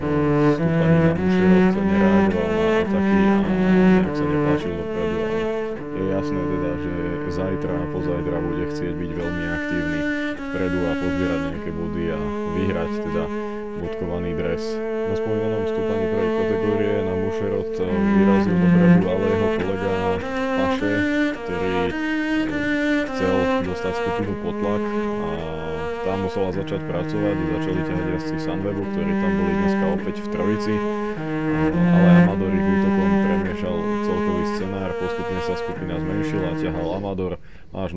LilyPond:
\new Staff \with { instrumentName = "cello" } { \time 4/4 \tempo 4 = 52 d8 e8 fis8 g8 a8 g8 fis8 d8 | a4 d2. | d'4 cis'4 gis2 | a2.~ a8 g8 |
f8 a8 ais8 c'8 d'8 ais8 dis'8 d'8 | c'8 ais8 gis4 ais4 dis4~ | dis4 g4 gis4 dis8 f8 | g4 gis4 ais4 dis4 | }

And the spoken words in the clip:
v stúpaní na Bušerot nereagoval na ataky a nejak sa neplašil dopredu a je jasné teda, že zajtra a pozajtra bude chcieť byť veľmi aktívny vpredu a pozbierať nejaké body a vyhrať teda bodkovaný dres. Na spomínanom stúpaní prvej kategórie na Mušerot vyrazil dopredu, ale jeho kolega Paše, ktorý chcel dostať skupinu Potlak a tá musela začať pracovať, začali ťahať jazdci Sunwebu, ktorí tam boli dneska opäť v trojici, ale Amador ich útokom premiešal celkový scenár, postupne sa skupina zmenšila, ťahal Amador a až